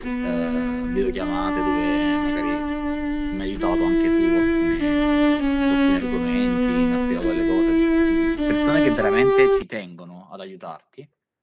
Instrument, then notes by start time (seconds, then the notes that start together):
viola
0.03 B3
1.19 D4
3.59 E4
4.80 D4
5.39 C#4
6.00 B3
7.22 E4
8.37 D4
8.99 G4